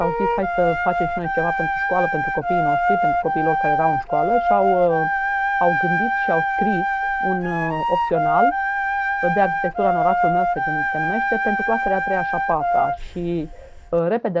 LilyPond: \new Staff \with { instrumentName = "flute" } { \time 4/4 \tempo 4 = 148 ais'4 f''2 g''4~ | g''2 f''2 | g''2 f''2 | g''1~ |
g''2~ g''16 gis''8. ais''4 | f''4 g''2. | f''2 g''2~ | g''2. f''4 | }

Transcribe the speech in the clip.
au zis hai să facem și noi ceva pentru școală, pentru copiii noștri, pentru copiii lor care erau în școală și au, uh, au gândit și au scris un uh, opțional de arhitectură în orașul meu se, se numește pentru clasele a 3 și a 4 și Uh, repede